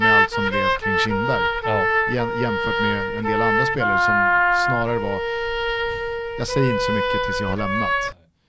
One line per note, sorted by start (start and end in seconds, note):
0.00 0.27 A4
0.31 0.51 A#4
0.51 0.78 C5
0.81 1.08 A4
1.08 1.62 A#4
1.62 2.16 A4
2.17 3.23 A#4
3.23 3.77 A4
3.78 4.85 F4
4.85 6.47 A#4
6.48 7.56 B4
7.57 8.11 C#5